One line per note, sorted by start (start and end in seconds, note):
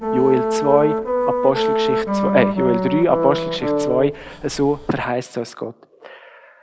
0.00 1.02 A3
1.04 1.52 B3
1.52 2.03 A3
2.06 2.54 G3
2.54 3.05 F#3
3.06 3.57 E3
3.59 4.10 D3